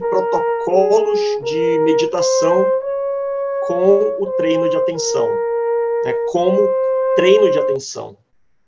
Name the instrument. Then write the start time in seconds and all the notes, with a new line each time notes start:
horn
0.00 A#4
0.70 G#4
1.42 A#4
2.11 C5
2.81 C#5
4.24 C5
4.94 A#4
6.35 C5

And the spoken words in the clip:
protocolos de meditação com o treino de atenção, né? como treino de atenção.